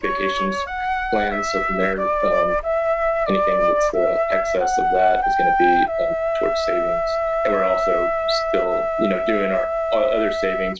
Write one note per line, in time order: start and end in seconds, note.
0.02 0.66 C#5
0.66 1.30 F#5
1.30 1.96 E5
1.96 2.61 D5
2.63 3.25 E5
3.25 3.91 D5
3.92 4.57 E5
4.58 5.22 F#5
5.22 5.86 G5
5.86 10.75 E5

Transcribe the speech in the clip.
vacations planned. So from there, anything that's uh, excess of that is going to be um, put towards savings. And we're also still, you know, doing our other savings,